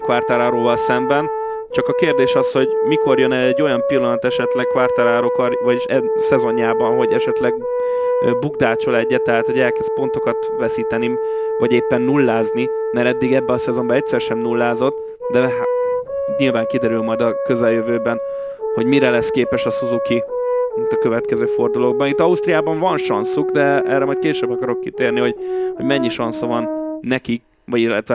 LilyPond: \new Staff \with { instrumentName = "horn" } { \time 4/4 \tempo 4 = 71 a'2 b'4 a'4 | cis''4 b'2 a'4~ | a'4 b'4 a'2~ | a'1~ |
a'2 b'4 cis''4~ | cis''2 a'4 cis''4 | b'8 a'8 gis'2 fis'4~ | fis'4. gis'8 fis'8 e'8 dis'4 | }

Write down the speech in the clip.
Quartararoval szemben, csak a kérdés az, hogy mikor jön egy olyan pillanat esetleg Quartararo vagy e, szezonjában, hogy esetleg bukdácsol egyet, tehát hogy elkezd pontokat veszíteni, vagy éppen nullázni, mert eddig ebben a szezonban egyszer sem nullázott, de nyilván kiderül majd a közeljövőben, hogy mire lesz képes a Suzuki mint a következő fordulókban. Itt Ausztriában van sanszuk, de erre majd később akarok kitérni, hogy, hogy mennyi sansza van nekik, vagy illetve